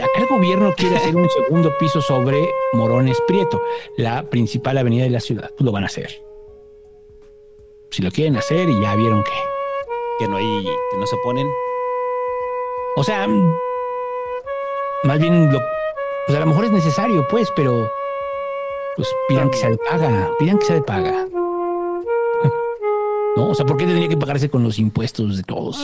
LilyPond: \new Staff \with { instrumentName = "saxophone" } { \time 4/4 \tempo 4 = 79 c''4 ais'8 c''8 cis''4 c''4 | ais'4 gis'2.~ | gis'2. cis''4~ | cis''4 ais'4 b'2~ |
b'2. cis''4 | dis''4 cis''2.~ | cis''4 c''4 ais'4 gis'8 fis'8 | f'4 ais'4 gis'2 | }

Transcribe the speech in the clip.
Acá el gobierno quiere hacer un segundo piso sobre Morones Prieto, la principal avenida de la ciudad. Pues lo van a hacer. Si lo quieren hacer y ya vieron que. Que no hay, que no se oponen. O sea, más bien lo, pues a lo mejor es necesario, pues, pero pues pidan que sea de paga, pidan que sea de paga. No, o sea, ¿por qué tendría que pagarse con los impuestos de todos?